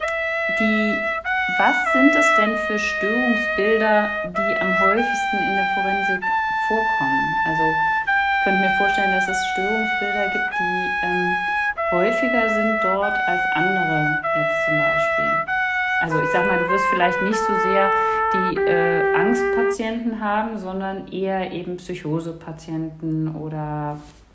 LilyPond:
\new Staff \with { instrumentName = "trumpet" } { \time 4/4 \tempo 4 = 97 e''2 fis''4 e''4 | dis''2. e''4 | g''2 a''2~ | a''4 g''2 fis''4~ |
fis''4 gis''2 e''4~ | e''4 fis''2 e''4~ | e''4 fis''4 b'4 c''8 b'8 | a'2 g'2 | }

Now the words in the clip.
die, was sind es denn für Störungsbilder, die am häufigsten in der Forensik vorkommen? Also ich könnte mir vorstellen, dass es Störungsbilder gibt, die ähm, häufiger sind dort als andere jetzt zum Beispiel. Also ich sag mal, du wirst vielleicht nicht so sehr die äh, Angstpatienten haben, sondern eher eben Psychosepatienten oder